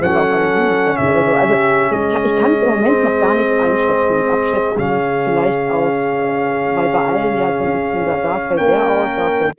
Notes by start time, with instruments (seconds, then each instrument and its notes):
0.00 tuba F#3, trombone C#4, horn A4, trumpet F#5
0.96 tuba C#3, horn G#4, trumpet E5
1.42 horn G4
1.92 tuba G#3, horn G#4, trumpet D#5
2.84 trombone C4
4.77 tuba C#3, trombone C#4, trumpet F5
7.64 tuba C#4
8.56 tuba A#3, horn A#4, trumpet G5